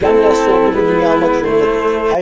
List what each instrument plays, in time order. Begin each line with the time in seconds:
0.01 tuba A3, cello C4, violin E4, flute A4
0.72 tuba G#3, cello B3, flute B4
1.44 cello A3, tuba A3, flute C5